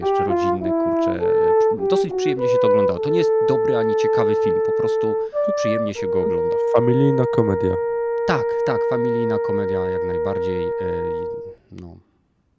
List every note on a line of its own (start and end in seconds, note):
0.01 0.28 G4
0.28 0.58 F4
0.60 1.18 E4
1.18 1.77 A4
1.78 2.08 G4
2.10 2.37 F#4
2.37 2.95 B4
2.95 5.32 A4
5.32 5.92 D5
5.95 11.58 A#4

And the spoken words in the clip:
jeszcze rodzinne, kurcze. e, Dosyć przyjemnie się to oglądało. To nie jest dobry ani ciekawy film, po prostu przyjemnie się go ogląda. Familijna komedia. Tak, tak, familijna komedia jak najbardziej. e, i- No.